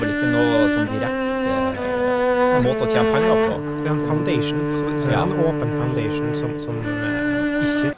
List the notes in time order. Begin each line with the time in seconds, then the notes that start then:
0.00 D4
0.86 C4
1.75 B3
2.65 A3
3.51 D3
6.83 D4